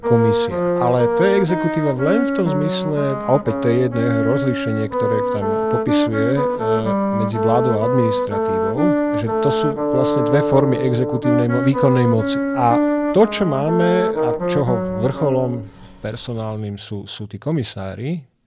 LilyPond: \new Staff \with { instrumentName = "bassoon" } { \time 4/4 \tempo 4 = 123 ais4 f4 ais4 dis'4 | cis'4 fis4 gis4 cis4 | cis'2 b4 a4 | d'8 cis'8 b8 a8 g4 a4 |
b4 a4 d'4 a4 | d2. d'8 cis'8 | b4 cis'4 d'4 gis4 | a4 dis8 f8 fis4 cis4 | }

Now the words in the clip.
komisia. Ale to je exekutíva len v tom zmysle, a opäť to je jedno rozlíšenie, ktoré tam popisuje e, medzi vládou a administratívou, že to sú vlastne dve formy exekutívnej výkonnej moci. A to, čo máme a čoho vrcholom personálnym sú, sú tí komisári,